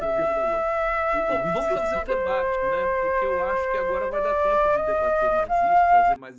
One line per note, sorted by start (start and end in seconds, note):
0.00 2.05 E5
2.07 4.12 C5
4.12 4.77 D5
4.77 5.45 D#5
5.48 6.16 F5